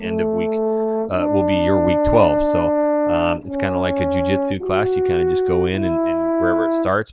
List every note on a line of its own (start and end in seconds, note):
0.00 1.10 A3
1.10 3.41 D4
3.41 4.57 C#4
4.59 5.73 F#4
5.73 6.88 E4